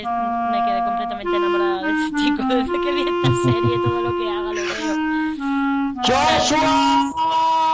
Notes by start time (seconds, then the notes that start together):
0.02 A#3
1.22 F4
1.79 D#4
2.10 D4
2.37 C4
2.66 F4
4.77 D#4
5.36 C#4
5.93 B3
6.54 C#4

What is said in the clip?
me quedé completamente enamorada de ese chico desde que vi esta serie. Todo lo que haga lo veo.